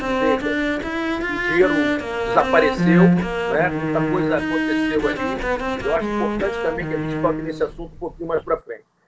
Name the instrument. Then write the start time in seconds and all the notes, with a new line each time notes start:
cello
0.00 C4
0.40 D4
0.83 E4
1.21 F4
1.61 D4
1.99 A#3
2.40 C4
2.77 F3
3.21 A#3
3.58 D#3
4.38 D#4
5.02 D4
5.16 C4
5.42 B3
5.59 C4
5.80 A#3
5.99 G#3
6.42 A#3
6.80 D#3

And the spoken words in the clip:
dizer que o dinheiro desapareceu, né? Muita coisa aconteceu ali. Eu acho importante também que a gente toque nesse assunto um pouquinho mais para frente.